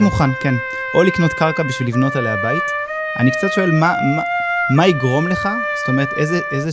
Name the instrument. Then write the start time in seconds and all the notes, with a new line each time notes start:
trumpet
0.00 C5
1.91 D5
2.86 D#5
3.83 F5
4.75 D5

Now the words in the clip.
מוכן, כן. או לקנות קרקע בשביל לבנות עליה בית. אני קצת שואל, מה, מה, מה יגרום לך, זאת אומרת, איזה, איזה